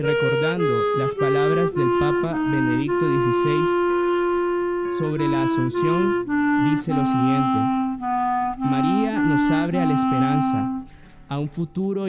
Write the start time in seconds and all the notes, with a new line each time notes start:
0.00 A#4
0.56 G#4
1.15 G4
1.72 F4
2.28 D#4
2.84 F4
5.15 E4
5.70 F4
6.25 D4
6.87 C4
7.98 B3
8.56 C4
9.11 D4
9.70 C4